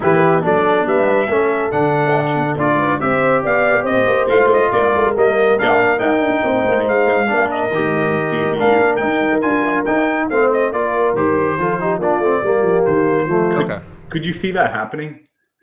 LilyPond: <<
  \new Staff \with { instrumentName = "trumpet" } { \time 4/4 \tempo 4 = 140 b'4 d''4 e''2 | fis''2 d''4 e''4 | f''4 dis''4 f''8 dis''8 d''4 | dis''4 f''4 g''2 |
f''4. dis''2~ dis''8 | f''4 g''4 gis''4 g''4 | f''8 dis''8 d''4 c''2 | d''2 c''2 | }
  \new Staff \with { instrumentName = "horn" } { \time 4/4 g'4 a'4 b'4 a'4~ | a'2~ a'8 b'8 c''4 | d''4 c''2 ais'4~ | ais'2. c''4~ |
c''4 ais'2.~ | ais'1 | c''4 ais'2 a'8 g'8 | f'4 g'2 f'4 | }
  \new Staff \with { instrumentName = "trombone" } { \time 4/4 e'4 d'2 cis'4 | d'2 f'4 g'4~ | g'2 f'2 | ais4 d'4 dis'2~ |
dis'4 d'4 g'2 | d'4 dis'4 f'4 dis'4 | c'4 f'4 g'4 f'8 dis'8 | d'8 c'8 ais2 a4 | }
  \new Staff \with { instrumentName = "tuba" } { \time 4/4 e4 fis4 g4 a4 | d2 d'4 c'4 | b4 c'8 ais8 a4 ais8 a16 gis16 | g4 ais4 dis'8 d'8 c'8 ais8 |
gis4 ais4 dis2 | ais4 dis'4 d'4 dis'4 | a4 ais4 dis4 f4 | ais8 a8 g8 f8 dis4 f4 | }
>>